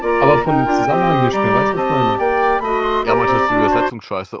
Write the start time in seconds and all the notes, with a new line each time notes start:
0.00 A#3 F4 D5 A#5
0.44 D#4 A#4 G5
0.64 D4 F4
0.88 C4 G4 D#5
1.31 G3 D5 A#5
1.74 C4 D#5 A5
2.18 A#3 D5 G5
2.59 A3 F#4 D#5 B5
2.82 C6
3.05 A#3 G4 D5 A#5
3.25 C4
3.47 D4 F#4 A5
3.70 C5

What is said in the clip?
aber von dem Zusammenhang nicht mehr. Weißt du, was ich meine? ja, manchmal ist die Übersetzung scheiße.